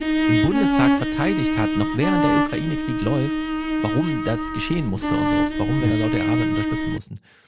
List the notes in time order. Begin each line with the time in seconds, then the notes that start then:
0.00 D#4
0.51 C#4
0.99 D#4
2.00 D4
2.48 D#4
5.02 D4
5.50 D#4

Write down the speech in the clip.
im Bundestag verteidigt hat, noch während der Ukraine-Krieg läuft, warum das geschehen musste und so, warum wir Ja. da Saudi-Arabien unterstützen mussten.